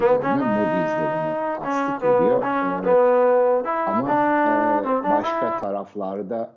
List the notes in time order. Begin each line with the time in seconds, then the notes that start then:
0.00 B3
0.22 C#4
0.40 D#4
1.63 C#4
2.01 B3
2.43 C#4
2.84 B3
3.64 E4
4.07 D4
4.83 C4
5.02 D4
5.22 E4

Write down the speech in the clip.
üzerine. Moody's de bunu tasdik ediyor. E, ama e, başka taraflarda